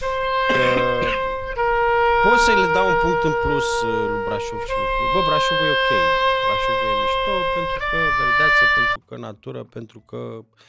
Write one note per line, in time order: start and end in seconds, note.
0.01 1.56 C5
1.56 4.68 A#4
4.68 7.80 C5
7.80 8.96 D5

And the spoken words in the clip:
Uh, pot să le dau un punct în plus uh, lui Brașov și lui Cluj. Bă, Brașovul e ok. Brașovul e mișto pentru că verdeață, pentru că natură, pentru că